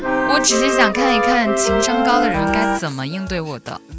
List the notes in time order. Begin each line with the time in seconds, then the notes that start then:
0.00 C3 D#4 G4 C5
0.46 C4 G4 C5 D#5
0.91 B3 G#4 D5 F5
1.39 C4 G4 C5 E5
1.63 A#3
1.84 A3 C4 F5
2.09 D4
2.32 G3 E4 A#4 G5